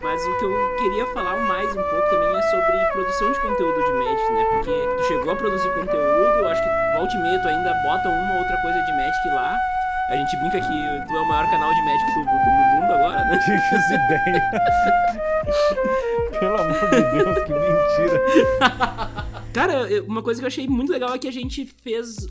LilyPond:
\new Staff \with { instrumentName = "flute" } { \time 4/4 \tempo 4 = 103 b'2 cis''4 d''4 | e''4 cis''4 b'4 a'4 | b'4 cis''4 d''4 e''4 | fis''1~ |
fis''2. a''4~ | a''4 g''4 f''8 g''4.~ | g''4 f''4 dis''8 d''8 c''8 ais'8 | dis''2 d''4 c''4 | }